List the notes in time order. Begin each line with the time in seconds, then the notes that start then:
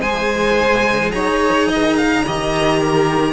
0.00 G#3 G#4 C5 G#5
1.11 D#4 C#5 A#5
1.68 D#5
1.97 F5
2.26 D#3 G4 D#5
2.79 A#4